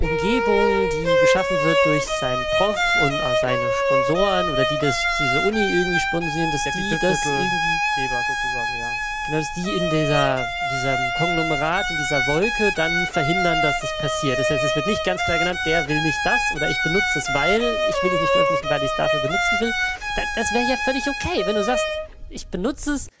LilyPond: \new Staff \with { instrumentName = "violin" } { \time 4/4 \tempo 4 = 87 ais'4. c''8 cis''4 dis''4 | f''8 dis''8 cis''4 dis''4 f''4 | g''4 gis''2.~ | gis''2 dis''4 f''4~ |
f''4 fis''4 gis''8 fis''8 f''4 | dis''2 f''8 fis''8 gis''4 | fis''4 f''8 dis''8 cis''4 dis''4 | f''8 fis''8 gis''2 dis''4 | }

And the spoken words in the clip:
Umgebung, die geschaffen wird durch seinen Prof und äh, seine Sponsoren oder die das diese Uni irgendwie sponsieren, dass ja, die, die das irgendwie Geber sozusagen, ja. Genau, dass die in dieser diesem Konglomerat in dieser Wolke dann verhindern, dass es passiert. Das heißt, es wird nicht ganz klar genannt, der will nicht das oder ich benutze es, weil ich will es nicht veröffentlichen, weil ich es dafür benutzen will. Da, das wäre ja völlig okay, wenn du sagst, ich benutze es,